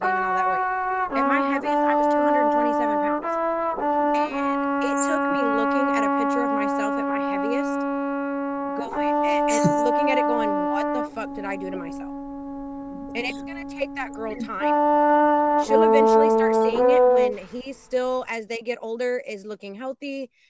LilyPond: \new Staff \with { instrumentName = "trombone" } { \time 4/4 \tempo 4 = 111 fis'2 cis'4 d'4~ | d'2 e'4 d'4 | cis'1~ | cis'1~ |
cis'8 d'2.~ d'8~ | d'8 cis'2.~ cis'8~ | cis'2. d'4~ | d'4 a2 b4 | }